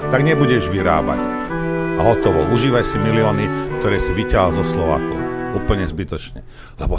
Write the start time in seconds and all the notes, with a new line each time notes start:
0.00 D3 A3 F#4 D5
0.73 G3 B3 D4 G4
1.11 F#3 A4
1.48 E3 E4 G4 B4
2.23 C#3 A4
2.93 D3 D4 F#4
3.30 C#4
3.69 D#3 B3 B4
4.45 E3 G4
4.82 E4
5.17 B2 F#4
5.54 D#4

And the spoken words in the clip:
tak nebudeš vyrábať. A hotovo. Užívaj si milióny, ktoré si vyťahal zo Slovákov. Úplne zbytočne. Lebo